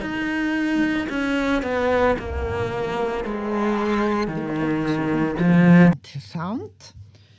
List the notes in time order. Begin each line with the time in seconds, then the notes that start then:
0.00 D#4
1.09 C#4
1.62 B3
2.18 A#3
3.24 G#3
4.27 D#3
5.38 F3